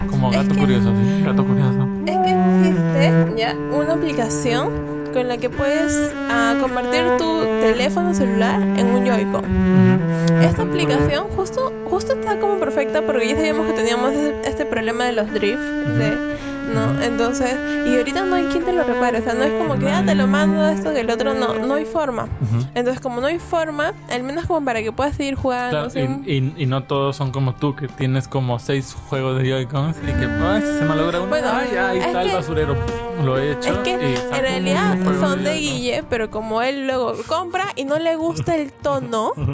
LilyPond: \new Staff \with { instrumentName = "cello" } { \time 4/4 \tempo 4 = 54 g2 fis8 e8 d4~ | d4 d'8 cis'8 b8 a8 g4~ | g8 fis8 e8 d8 a2~ | a4.~ a16 d'4 cis'4 d'16~ |
d'16 cis'8 b8 a8 g4 a4 d16~ | d1~ | d2. d'4 | b4 ais4 b4 fis4 | }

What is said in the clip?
Como gato que- curioso, sí. Gato curioso. Es que existe ya una aplicación con la que puedes ah, convertir tu teléfono celular en un Joy-Con. Ujú. Esta Bastante aplicación justo, justo está como perfecta porque ya sabíamos que teníamos ese- este problema de los drift, Ujú. de, ¿no? Ujú. Entonces, y ahorita no hay quien te lo repare, o sea, no es como que, ah, te lo mando esto que el otro, no, no hay forma. Entonces, como no hay forma, al menos como para que puedas seguir jugando. Claro, sin- y, y- y no todos son como tú, que tienes como seis juegos de Joy-Cons y que, ay, si se me logra uno, Bueno, ay, está el que- basurero, pf, lo he hecho. Es que y en realidad son de. Guille, pero como él luego compra y no le gusta el tono,